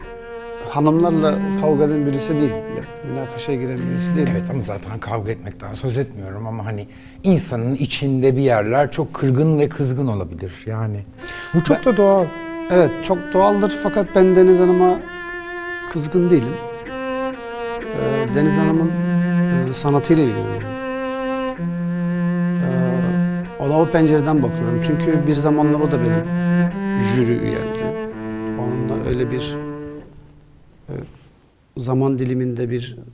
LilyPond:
\new Staff \with { instrumentName = "cello" } { \time 4/4 \tempo 4 = 64 ais4 g4 a4 ais4 | f4 c'2.~ | c'1 | f'4 e'4 d'4 e'4 |
f'4 ais4 c'8 ais8 a8 g8 | f4 ais4 c'4 f4~ | f4 ais4 e4 d8 e8 | f8 g8 a4 a,4 d4 | }